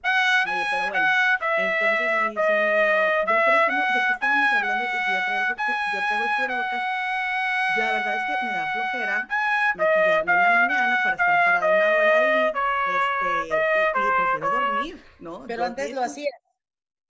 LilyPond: \new Staff \with { instrumentName = "trumpet" } { \time 4/4 \tempo 4 = 129 fis''4 gis''4 fis''4 e''4~ | e''4 dis''2 e''4 | fis''4 gis''4 fis''2 | gis''2 fis''2~ |
fis''1 | gis''4 dis''4 f''4 fis''4 | f''4 dis''2 cis''4~ | cis''4 dis''4 c''4 cis''4 | }